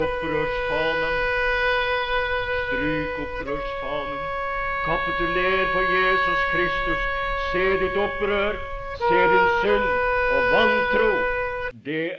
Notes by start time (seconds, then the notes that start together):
0.00 B4
3.45 C#5
8.99 A#4
9.66 B4